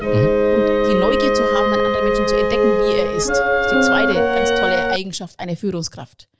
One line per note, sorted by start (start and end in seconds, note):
0.00 3.24 G#3
0.00 1.53 D#4
0.00 3.25 C5
0.00 3.26 D#5
1.53 4.13 G#4
3.24 3.68 C#4
3.24 4.96 C#5
3.24 4.14 F5
3.71 4.13 C4
4.13 4.96 A#3
4.13 4.96 A#4
4.13 4.96 F#5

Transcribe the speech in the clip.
Mhm. Und die Neugier zu haben, einen anderen Menschen zu entdecken, wie er ist, ist die zweite ganz tolle Eigenschaft einer Führungskraft.